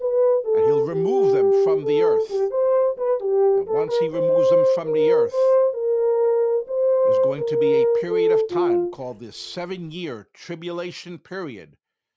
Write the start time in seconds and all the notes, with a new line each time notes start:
0.00 B4
0.44 A4
0.90 G4
1.82 A4
2.29 G4
2.50 C5
2.97 B4
3.20 G4
3.66 A4
3.87 A#4
4.12 C5
4.84 A#4
5.30 C5
5.73 A#4
6.67 C5
7.37 A#4
8.07 A4
8.50 F4